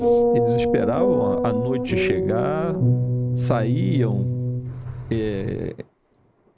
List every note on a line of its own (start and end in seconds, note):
0.00 0.94 A#3
0.95 1.88 B3
1.89 2.80 F#3
2.80 4.67 B2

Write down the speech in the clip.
Eles esperavam a, a noite chegar, saíam é,